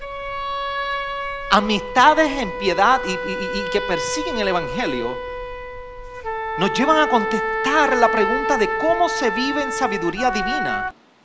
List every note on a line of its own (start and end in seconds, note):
0.00 1.56 C#5
1.57 6.23 B4
6.23 10.13 A4
10.15 10.91 F#4